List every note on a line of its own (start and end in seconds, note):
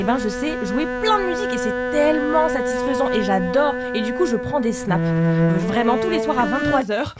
0.00 4.87 B3
4.87 5.61 E3
5.61 6.39 A3
6.41 6.80 D4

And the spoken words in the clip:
Et ben, je sais jouer plein de musique et c'est tellement satisfaisant et j'adore. Et du coup, je prends des snaps vraiment tous les soirs à 23h.